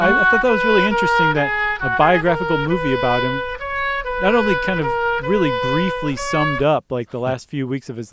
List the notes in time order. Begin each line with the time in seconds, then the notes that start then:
0.00 F#4
0.46 B4
0.90 A#4
1.35 G#4
1.79 F#4
2.00 G#4
2.25 A#4
2.68 B4
3.59 C#5
4.04 B4
4.82 A#4
5.22 B4
6.15 C#5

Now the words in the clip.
I, I thought that was really interesting that a biographical movie about him not only kind of really briefly summed up like the last few weeks of his